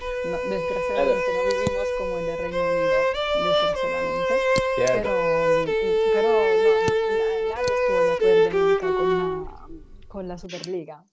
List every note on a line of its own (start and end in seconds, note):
0.00 2.51 B4
2.51 3.14 C5
3.14 3.74 D5
3.74 5.01 C5
5.04 5.66 B4
5.66 7.55 A4
7.56 8.19 B4
8.19 8.51 A4
8.51 8.81 G4
8.81 9.44 F#4